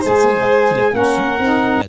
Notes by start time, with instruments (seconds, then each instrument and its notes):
0.00 tuba G#3, saxophone G#4, violin C5, trumpet G#5
0.92 tuba A#3, saxophone C#4, violin A#4, trumpet F#5
1.38 tuba C4, saxophone D#4